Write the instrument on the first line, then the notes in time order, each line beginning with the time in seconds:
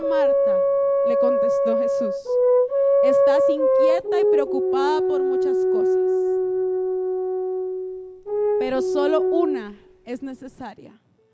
horn
0.00 C#5
2.25 B4
2.68 C#5
3.57 C5
4.04 G#4
4.46 F#4
8.25 G#4
8.74 F#4